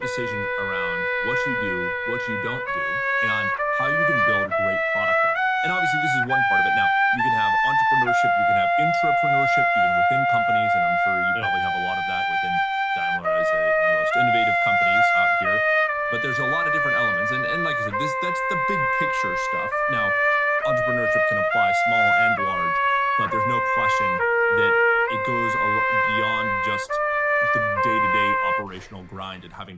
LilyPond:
\new Staff \with { instrumentName = "trumpet" } { \time 4/4 \tempo 4 = 67 b'2. cis''4 | d''4 e''4 fis''4 g''4 | a''4 f''2.~ | f''8. g''2 dis''4 f''16~ |
f''4~ f''16 dis''8 d''2~ d''16 | c''2 d''4 dis''4 | f''4 cis''4 c''4 ais'4 | c''2 d''4 c''4 | }